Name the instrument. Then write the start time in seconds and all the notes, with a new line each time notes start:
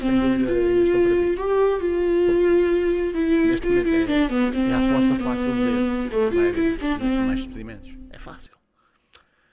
viola
0.00 C4
0.47 F4
1.37 G4
1.80 F4
3.14 E4
3.63 F4
3.84 E4
4.07 D4
4.29 B3
4.53 C4
5.20 B3
6.11 A3
6.31 F4
6.55 E4
6.81 D4
6.99 C4